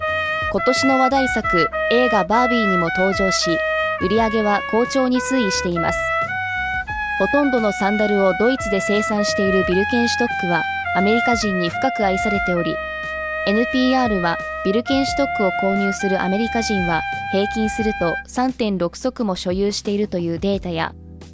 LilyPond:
\new Staff \with { instrumentName = "trumpet" } { \time 4/4 \tempo 4 = 105 dis''4 e''4 fis''8 e''8 dis''4 | e''4 fis''8 e''8 dis''4 cis''4~ | cis''4 b'4 e''4 fis''4 | gis''4 fis''2 e''4 |
dis''4 gis''4 g''4 f''4 | dis''8 f''4. dis''2~ | dis''2 f''2 | g''1 | }